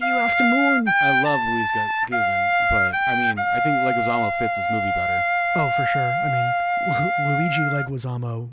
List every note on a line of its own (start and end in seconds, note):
0.00 0.84 F5
0.85 1.24 G5
1.24 2.08 A5
2.11 2.92 F5
2.92 3.34 G5
3.36 7.90 F5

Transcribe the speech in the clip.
you off the moon. I love Luis Gu- Guzman, but I mean, I think Leguizamo fits this movie better. Oh, for sure. I mean, Lu- Luigi Leguizamo